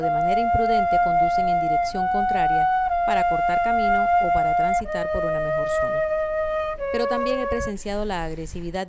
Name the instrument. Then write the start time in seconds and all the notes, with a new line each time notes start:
flute
0.00 F5
1.92 F#5
2.89 F5
4.83 D#5
6.77 C#5